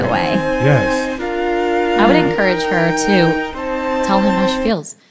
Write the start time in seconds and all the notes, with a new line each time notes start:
0.00 C4 D#4 C5 G#5
1.18 D4 F4 A#4 F5
2.36 D#4 G5
3.53 C4 C5 A5